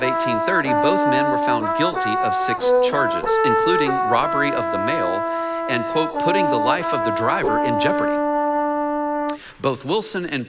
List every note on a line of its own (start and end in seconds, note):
0.00 0.65 E4
0.65 1.61 D4
1.61 1.93 E4
1.94 2.59 F#4
2.60 2.91 B3
2.91 3.23 E4
3.25 3.86 A4
3.86 4.18 F#4
4.22 6.14 E4
6.14 6.78 D4
6.79 7.43 E4
7.45 9.38 D4